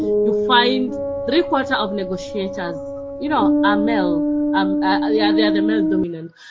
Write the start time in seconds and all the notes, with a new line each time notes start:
0.00 G#3
0.87 C#4
3.38 D4
5.14 D#4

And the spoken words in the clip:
you find three quarter of negotiators, you know, are male. Um, uh, yeah, they are the male dominant.